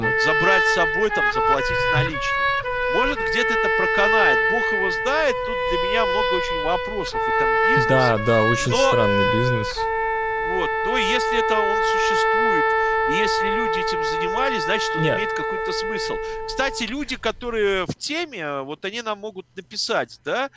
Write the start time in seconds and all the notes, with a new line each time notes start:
0.01 A4
1.09 G#4
1.33 A4
1.56 B4
2.12 C#5
2.63 B4
3.15 A4
5.26 B4
7.12 A4
8.15 C#5
8.68 B4
9.76 A4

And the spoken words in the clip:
Вот, забрать с собой, там, заплатить наличными. Может, где-то это проканает. Бог его знает. Тут для меня много очень вопросов в этом бизнесе. Да, да, очень но... странный бизнес. Вот. Но если это он существует, и если люди этим занимались, значит, он Нет. имеет какой-то смысл. Кстати, люди, которые в теме, вот они нам могут написать, да?